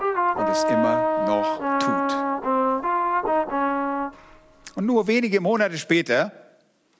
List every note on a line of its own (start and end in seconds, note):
0.00 0.15 G4
0.15 0.35 F4
0.37 1.59 D#4
1.59 2.42 C#4
2.44 2.82 C4
2.82 3.23 F4
3.26 3.47 D#4
3.50 4.11 C#4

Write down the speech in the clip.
und es immer noch tut. Und nur wenige Monate später,